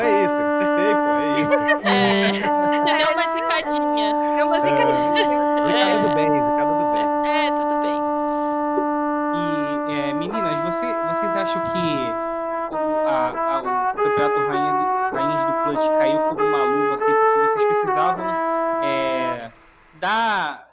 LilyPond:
\new Staff \with { instrumentName = "trombone" } { \time 4/4 \tempo 4 = 99 d'2. g4 | d'4 e'4 d'2~ | d'1~ | d'1~ |
d'4 e'2.~ | e'4 dis'4 e'8 fis'8 gis'4 | fis'4 e'4 dis'4 gis'4 | a'4 gis'8 fis'8 e'2 | }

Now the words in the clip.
é isso. Acertei, pô. É isso. É. Deu uma zicadinha. Deu uma zicadinha. É. Zicada é. do bem, zicada do bem. É, tudo bem. E, é, meninas, você, vocês acham que o, a, a, o campeonato Rainha do, Rainhas do Clutch caiu como uma luva, assim, porque vocês precisavam é, dar,